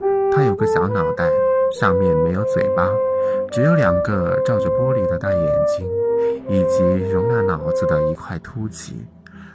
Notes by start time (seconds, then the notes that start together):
0.01 G4
0.58 A4
0.87 B4
1.16 C5
1.76 B4
2.35 C5
3.51 D5
4.09 C5
5.22 D5
5.80 A#4
6.44 C5
6.97 A#4
7.57 C5